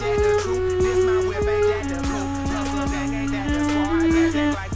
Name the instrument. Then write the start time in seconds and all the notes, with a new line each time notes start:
viola
0.00 G#4
0.44 F#4
1.33 G#4
1.80 C#4
3.44 D4
3.89 E4
4.33 D4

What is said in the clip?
that the truth? This my whip, ain't that the coupe? Hustle gang, ain't that the squad? Back act like